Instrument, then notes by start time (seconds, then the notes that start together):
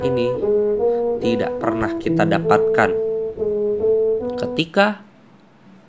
tuba
0.00 B3
0.41 G#3
0.78 A#3
1.22 B3
1.61 E4
2.05 E3
2.42 A3
3.38 G#3
3.79 A3
4.20 B3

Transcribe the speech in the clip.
ini tidak pernah kita dapatkan. Ketika